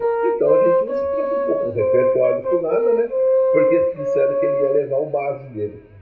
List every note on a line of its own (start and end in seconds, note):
0.00 0.44 A#4
0.45 0.86 C5
0.86 1.75 C#5
1.77 2.20 C5
2.20 2.42 C#5
2.43 2.65 C5
2.68 3.09 A#4
3.09 3.95 C5
3.95 4.83 C#5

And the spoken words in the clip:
Então a gente não se preocupou com o repertório por nada, né? Porque disseram que ele ia levar o base dele,